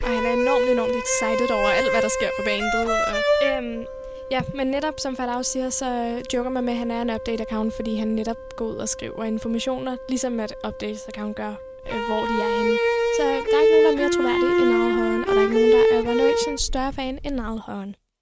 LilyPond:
\new Staff \with { instrumentName = "violin" } { \time 4/4 \tempo 4 = 116 b'2 c''2~ | c''4 f''8 e''8 d''4 c''4~ | c''1~ | c''1~ |
c''1~ | c''2. ais'4~ | ais'2 a'4 f'4~ | f'4. g'8 a'4 ais'4 | }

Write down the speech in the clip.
Og han er enormt, enormt excited over alt, hvad der sker på bandet. Og, øhm, ja, men netop som Fadau siger, så joker man med, at han er en update-account, fordi han netop går ud og skriver informationer, ligesom at updates-account gør, øh, hvor de er henne. Så der er ikke nogen, der er mere troværdig end Niall Horan, og der er ikke nogen, der er One Directions større fan end Niall Horan.